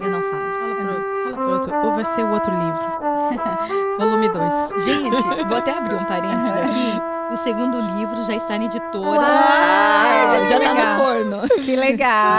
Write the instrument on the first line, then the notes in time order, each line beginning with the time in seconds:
trombone
0.00 G4
1.35 C4
1.69 D4
2.01 E4
3.01 D4
3.37 E4
3.69 G4
4.00 A4
4.36 D4
4.70 G4
5.04 F4
5.38 E4
9.02 D4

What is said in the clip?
Eu não falo. Fala para fala pro outro. Ou vai ser o outro livro. Volume 2. Gente, vou até abrir um parênteses aqui. O segundo livro já está na editora. Uau, É, já está no forno. Que legal!